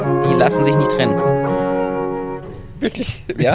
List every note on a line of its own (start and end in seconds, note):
0.00 0.24 C#3
0.00 0.49 F4
0.00 1.47 G#4
0.00 0.50 C#5
0.26 0.49 F3
0.49 0.73 G#3
0.49 0.96 D#4
0.49 0.98 C5
0.73 0.95 F#3
0.95 1.19 F3
0.95 2.42 C#4
0.95 1.47 C#5
1.20 1.45 C#3
1.47 2.44 F#3
1.47 2.45 F#4
1.47 2.43 A#4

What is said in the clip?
Die lassen sich nicht trennen. Wirklich? Ja?